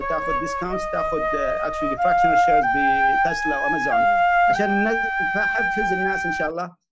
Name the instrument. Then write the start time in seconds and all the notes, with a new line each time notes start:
flute
0.00 C#5
0.69 D#5
1.97 F5
2.61 G5
3.27 G#5
3.91 F5
4.53 G5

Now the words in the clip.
تاخذ discounts تاخذ actually fractional shares بتسلا وامازون عشان الناس حفز الناس إن شاء الله